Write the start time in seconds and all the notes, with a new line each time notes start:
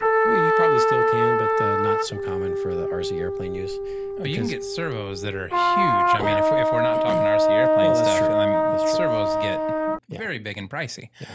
0.01 A4
2.06 G4
5.50 F4
6.22 D#4